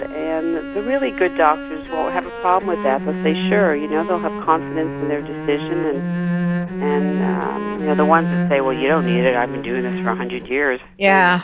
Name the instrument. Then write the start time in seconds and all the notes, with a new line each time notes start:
cello
0.00 C#4
1.87 C4
2.23 A#3
2.62 G#3
2.97 F#3
3.70 G#3
4.43 C#3
5.20 D#3
5.93 F3
6.68 F#3
7.42 G#3
7.79 F#3
8.14 F3
8.53 D#3
8.89 F3
9.29 C#3
9.65 F#3